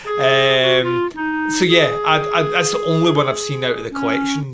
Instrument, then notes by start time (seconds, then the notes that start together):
clarinet
0.04 G#4
0.60 F#4
0.82 F4
1.14 D#4
1.66 G#4
3.90 C#4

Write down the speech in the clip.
Um, so yeah, I, I, that's the only one I've seen out of the collection.